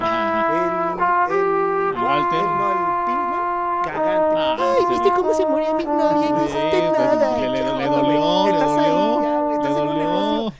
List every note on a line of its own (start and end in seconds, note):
0.00 0.97 E4
0.99 1.29 F4
1.29 1.94 G4
1.95 3.91 F4
3.95 4.58 D#4
4.58 5.22 F4
5.22 5.84 D#4
5.84 6.49 D4
6.53 7.82 D#4
7.82 10.42 D4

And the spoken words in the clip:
Ajá, ajá. El, el, El Wa- Walter. el- no, el Pinkman, cagante. Ah, Ay, ¿viste cómo se murió mi novia y no Sí, hiciste pues, nada? le- dolió, le Estás ahí dolió, ya, le Estás en un dolió. negocio.